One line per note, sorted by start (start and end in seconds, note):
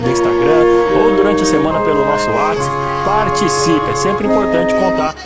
0.00 0.85 A#3
0.00 1.68 A#3
0.00 0.85 F4
0.00 1.69 C#5
0.85 1.72 G3
0.85 1.70 D#4
1.68 2.56 G#3
1.68 2.52 D#4
1.68 5.07 G#4
1.68 2.54 C5
2.54 4.23 C#3
2.54 4.22 F4
2.54 4.23 C#5
4.22 5.07 C4
4.22 5.07 D#4
4.22 5.07 D#5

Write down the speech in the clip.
do Instagram ou durante a semana pelo nosso WhatsApp. Participe, é sempre importante contar